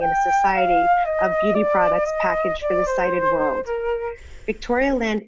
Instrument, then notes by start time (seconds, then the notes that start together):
flute
0.00 G5
0.54 F5
1.05 D#5
1.54 D5
2.05 D#5
2.61 D5
2.86 C5
3.65 A#4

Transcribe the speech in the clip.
in a society of beauty products packaged for the sighted world. Victorialand